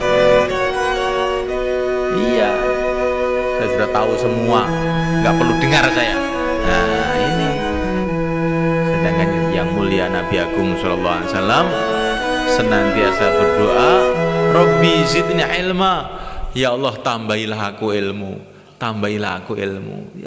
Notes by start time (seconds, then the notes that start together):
0.00 B3 F#4 B4 D5
0.48 A#3 C#5 F#5
0.73 B4
0.95 C#5
1.47 B3 B4 D#5
4.16 B2
4.62 E3 E4 G#5
5.62 E4
5.82 D#4
6.10 C#4 C#5
6.33 B3
6.57 A3 F#5
7.05 B3 D#4 B4
7.32 A3 C#4
7.55 G#3 D#4
7.83 F#3
8.04 E3 E4 G#5
9.98 E4
10.99 D#4
11.22 C#4 C#5
11.47 B3
11.69 A3 F#5
12.17 B3 D#4 B4
12.68 C#4 E4 E5
12.94 F#4 A#4
13.15 B3 G#4 B4
13.65 F#4 D#5
14.13 E3 G#4 E5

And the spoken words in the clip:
Hmm. Iya. Saya sudah tahu semua. Nggak perlu dengar saya. Nah ini Sedangkan yang mulia Nabi Agung Sallallahu Alaihi Wasallam Senantiasa berdoa Robbi zidni ilma. Ya Allah tambahilah aku ilmu tambahilah aku ilmu.